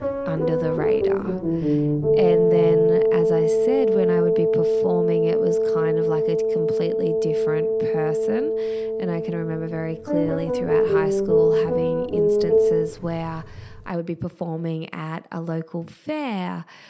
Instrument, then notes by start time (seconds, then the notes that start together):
tuba
0.01 C#4
0.39 B3
0.81 A3
1.00 G3
1.26 F#3
1.42 E3
1.61 D3
2.02 A3
10.06 D4
10.27 C#4
10.46 B3
10.67 A3
10.88 G3
11.27 A3
11.68 B3
12.11 G#3
12.47 A3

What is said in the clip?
under the radar. And then, as I said, when I would be performing, it was kind of like a completely different person. And I can remember very clearly throughout high school having instances where I would be performing at a local fair